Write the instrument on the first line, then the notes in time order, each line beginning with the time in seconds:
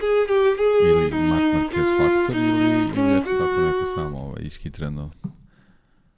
violin
0.00 G#4
0.28 G4
0.57 G#4
1.11 D#4
1.72 F4
2.32 D#4
2.95 C#4
3.25 F#4